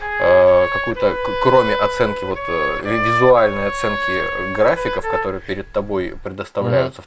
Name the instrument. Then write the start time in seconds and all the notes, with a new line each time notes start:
oboe
0.00 G#4
0.46 C#5
0.95 B4
2.34 C#5
2.84 D5
3.35 C#5
4.75 B4
5.03 A4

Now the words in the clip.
э, какую-то, кроме оценки, вот э, ви- визуальной оценки графиков, которые перед тобой предоставляются в